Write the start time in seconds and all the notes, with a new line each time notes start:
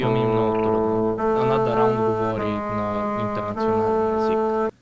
0.00 A2
1.17 A3
2.36 G#3
3.55 A3